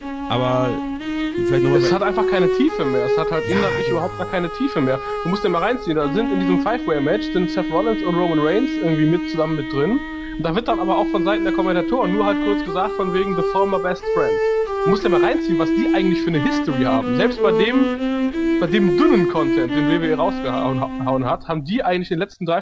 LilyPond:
\new Staff \with { instrumentName = "viola" } { \time 4/4 \tempo 4 = 90 cis'4. dis'8 f'4 fis'4 | gis'4 ais'4 gis'2~ | gis'4 cis'4 dis'2~ | dis'1 |
e'2 d'4 g'4~ | g'4 a'4 g'8 f'8 e'4~ | e'8 d'8 c'8 b8 a8 b8 c'8 e'8 | f'4 e'8 d'8 c'2 | }